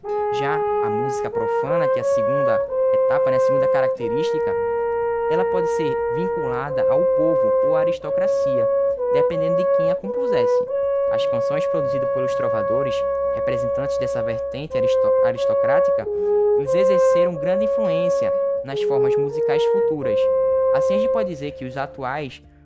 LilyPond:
\new Staff \with { instrumentName = "horn" } { \time 4/4 \tempo 4 = 90 gis'2 ais'8 c''8 cis''4 | c''2 ais'2~ | ais'2 c''2 | cis''4. b'8 cis''4 b'4 |
cis''1~ | cis''2 c''4 cis''4 | gis'4 c''4 cis''2 | gis'4 ais'4 c''2 | }